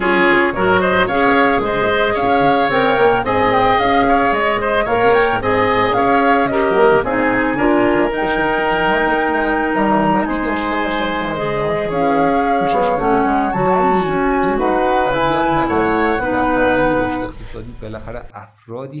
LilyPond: <<
  \new Staff \with { instrumentName = "flute" } { \time 4/4 \tempo 4 = 111 cis''4. dis''8 f''4 dis''4 | f''4 g''4 gis''8 g''8 f''4 | dis''4 f''8 g''8 gis''4 f''4 | dis''4 gis''2 g''4~ |
g''2 ais''4 gis''4~ | gis''4 dis''4 f''2 | fis''4 a''4 gis''4 fis''4 | gis''4 fis''2. | }
  \new Staff \with { instrumentName = "oboe" } { \time 4/4 gis'4 ais'8 c''8 cis''4 c''4 | cis''2 dis''4. cis''8~ | cis''8 c''8 cis''4 dis''4 cis''4 | ais'4 gis'4 ais'2~ |
ais'2. c''4~ | c''2 cis''2~ | cis''2. b'4~ | b'4 cis''4 b'2 | }
  \new Staff \with { instrumentName = "clarinet" } { \time 4/4 f'4 fis'4 gis'2~ | gis'4 ais'4 gis'2~ | gis'4 ais'4 gis'2 | g'4 dis'4 f'4 dis'4~ |
dis'1~ | dis'4 gis'2. | cis'4 fis'2. | e'2 dis'2 | }
  \new Staff \with { instrumentName = "bassoon" } { \time 4/4 cis'4 fis4 cis'4 gis4 | cis'4 c'8 ais8 c'4 cis'4 | gis4 ais4 c'4 cis'4~ | cis'8 ais8 c'4 d'4 dis'4~ |
dis'2 g4 gis4~ | gis2 cis'4. b8 | a8 gis8 fis4 cis'4 dis'4 | e'4 a4 b2 | }
>>